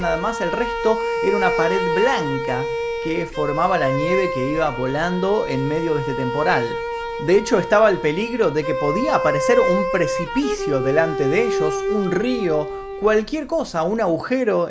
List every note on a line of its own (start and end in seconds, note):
0.00 3.30 A#4
3.33 4.65 C5
4.66 8.61 A#4
8.61 10.26 C5
10.26 10.41 A#4
10.41 10.57 G#4
10.57 13.21 G4